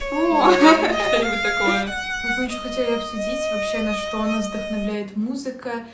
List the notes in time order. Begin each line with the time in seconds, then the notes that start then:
0.00 C#5
0.91 D#5
1.22 F5
1.86 F#5
2.49 D#5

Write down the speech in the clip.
О. Что-нибудь такое. Вот мы еще хотели обсудить вообще, на что нас вдохновляет музыка,